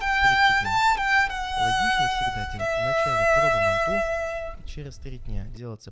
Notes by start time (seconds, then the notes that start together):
0.00 G5
0.64 A5
0.97 G5
1.29 F#5
2.58 E5